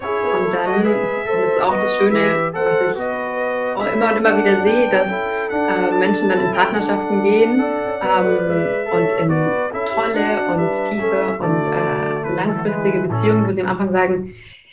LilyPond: <<
  \new Staff \with { instrumentName = "trumpet" } { \time 4/4 \tempo 4 = 142 cis''4. dis''8 e''2 | dis''4 e''4 fis''4 dis''4~ | dis''4 e''4 fis''4 g''4~ | g''4 fis''4 a''4. g''8 |
fis''1 | e''2 d''4 e''4 | fis''4 e''2 d''4~ | d''4 b'8 a'8 b'4 a'4 | }
  \new Staff \with { instrumentName = "horn" } { \time 4/4 gis'4 a'4 b'4 c''4 | b'2 c''4 b'4~ | b'4 a'2 b'4 | a'1~ |
a'2 d''2~ | d''4 cis''4 b'4 a'8 g'8 | fis'4 b'4 a'8 e'8 fis'4~ | fis'4 e'2. | }
  \new Staff \with { instrumentName = "trombone" } { \time 4/4 e'4. fis'8 gis'4 a'4 | fis'4 g'4 a'4 fis'4~ | fis'4 e'4 d'2 | e'4 d'2 e'4 |
d'2 a'4 b'4~ | b'4 a'4 fis'4 e'4 | d'2 cis'4 a4~ | a4. gis16 fis16 gis4 cis'4 | }
  \new Staff \with { instrumentName = "tuba" } { \time 4/4 cis'8 b8 a4 gis4 a4 | b4 e4 a4 b4~ | b4 cis'4 d'8 cis'8 b4 | cis'4 d'2 cis'4 |
d'2~ d'8 cis'8 b8 a8 | gis4 a4 b4 cis'4 | d'4 g4 a4 d4~ | d4 e2 a,4 | }
>>